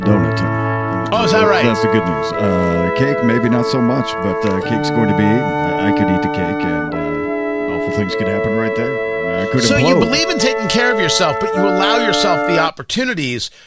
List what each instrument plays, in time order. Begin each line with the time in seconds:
0.00 tuba A2, trombone C#4, horn E4, trumpet A4
1.13 tuba A3, trombone E4, horn A4, trumpet C#5
2.31 tuba G#3, horn B4, trumpet E5
3.43 tuba A3, horn A4, trumpet C#5
4.61 tuba D3, trombone D4, trumpet F#5
5.78 tuba D4
6.91 trombone E4, horn G#4, trumpet E5
8.06 tuba A3, horn C#5
10.39 trombone A4
11.53 tuba D4, horn D5, trumpet F5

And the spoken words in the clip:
donut, Tony. Oh, is that right? That's the good news. Uh, the cake, maybe not so much, but uh, cake's going to be eaten. I, I could eat the cake, and uh, awful things could happen right there. I mean, I could So implode. you believe in taking care of yourself, but you allow yourself the opportunities